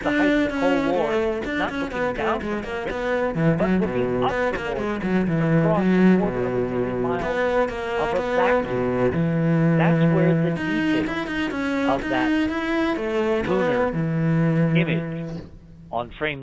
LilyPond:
\new Staff \with { instrumentName = "cello" } { \time 4/4 \tempo 4 = 125 d'4 cis'4 a4 d'8 cis'8 | b8 a8 gis8 ais8 b4 e8 fis8 | b,4 b8 ais8 gis8 fis8 e4 | fis4 b,2 b4 |
ais4 b4 b,4 e4~ | e2 dis'4 e'8 dis'8 | cis'4 dis'4 e'4 a4 | b4 e2. | }